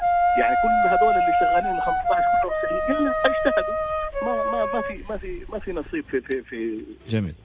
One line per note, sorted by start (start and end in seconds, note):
0.00 1.61 F5
1.61 2.02 F#5
2.04 2.45 F5
2.47 4.11 D#5
4.12 4.95 C#5